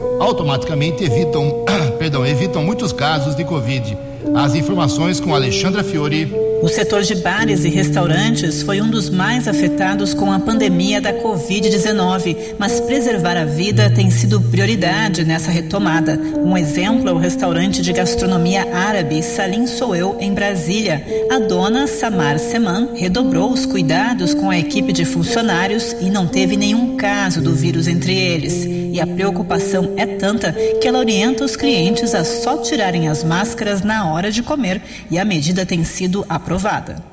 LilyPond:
\new Staff \with { instrumentName = "tuba" } { \time 4/4 \tempo 4 = 57 b4 ais4 b4 cis'4 | d'4 g4 a4 d4~ | d4 d'4 c'8 ais8 a4 | ais4 ais,4 dis4 dis'8 d'8 |
c'4 ais2. | a4 ais4 c'4 d'8 c'8 | ais4 c'4 c4 f4 | g4 a4 ais2 | }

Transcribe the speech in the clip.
automaticamente evitam, perdão, evitam muitos casos de Covid. As informações com Alexandra Fiore. O setor de bares e restaurantes foi um dos mais afetados com a pandemia da Covid-19, mas preservar a vida tem sido prioridade nessa retomada. Um exemplo é o restaurante de gastronomia árabe Salim Sou Eu, em Brasília. A dona Samar Seman redobrou os cuidados com a equipe de funcionários e não teve nenhum caso do vírus entre eles. E a preocupação é tanta que ela orienta os clientes a só tirarem as máscaras na hora de comer e a medida tem sido aprovada aprovada.